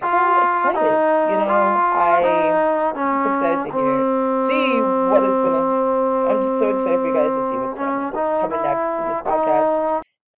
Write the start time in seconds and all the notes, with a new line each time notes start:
0.02 F4
0.74 D#4
1.47 F4
2.23 D#4
2.95 C#4
3.71 C4
7.76 C#4
8.14 D#4
8.50 E4
9.29 D#4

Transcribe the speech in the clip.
so excited. You know, I just excited to hear, see what is gonna. I'm just so excited for you guys to see what's gonna be coming next in this podcast